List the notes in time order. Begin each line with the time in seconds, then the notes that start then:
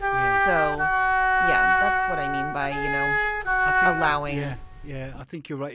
0.00 G4
0.77 F#4
2.69 G#4
3.44 F#4